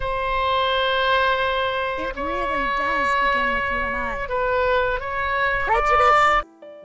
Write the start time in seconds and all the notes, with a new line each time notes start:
0.00 C5
2.15 C#5
4.28 B4
5.00 C#5
5.73 D5